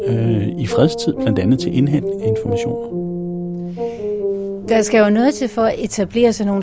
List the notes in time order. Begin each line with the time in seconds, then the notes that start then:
0.00 G3
0.23 F3
0.69 A#3
1.16 C4
1.57 F3
2.01 G3
2.21 A3
2.46 A#3
2.90 F3
3.77 A#3
3.97 G#3
4.19 G3
4.65 G#3